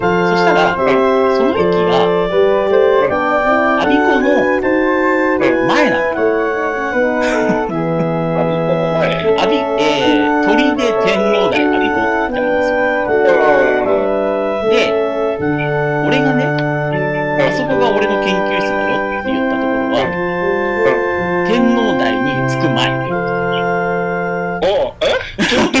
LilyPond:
<<
  \new Staff \with { instrumentName = "clarinet" } { \time 4/4 \tempo 4 = 78 f''4 e''4 d''2 | g''4 fis''8 gis''8 a''4 gis''4 | fis''2 e''2~ | e''4 fis''4 e''4 fis''4 |
g''4 fis''4 e''2 | fis''2 a''4 g''4~ | g''2 a''2 | g''2 f''2 | }
  \new Staff \with { instrumentName = "flute" } { \time 4/4 c''2. b'8 c''8 | d''4 a'8 b'8 c''4 b'4 | cis''4 b'8 a'8 gis'2 | a'2 cis''8 b'8 a'4 |
b'4 fis'4 b'4 a'4~ | a'2. b'4~ | b'4 c''2.~ | c''1 | }
  \new Staff \with { instrumentName = "horn" } { \time 4/4 a'4 g'4 a'4 g'4 | d'8 e'8 fis'2~ fis'8 e'8~ | e'8 dis'16 cis'16 dis'4 b2 | cis'4 d'4 a'8 gis'8 fis'8 e'8 |
d'2. cis'4 | d'1~ | d'4 e'4 f'2~ | f'4 e'4 a'2 | }
  \new Staff \with { instrumentName = "tuba" } { \time 4/4 f4 c'4 f4 g8 a8 | b8 c'8 d'4 dis'4 e'4 | a4 b4 e2 | a4 d'4 cis'4 d'8 cis'8 |
b4 a4 g4 a4 | d2 fis4 g4~ | g4 c'4 f8 g8 a8 f8 | c'4 c4 f2 | }
>>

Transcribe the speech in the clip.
そしたら、うんその駅が、うん。我孫子のうん。前なのよ。アビコの前？阿鼻、えー、鳥で天皇台我孫子ってありますよね。うん。で、俺がね、うん。あそこが俺の研究室だよって言ったところは、うんうん天皇台に着く前。おうえ？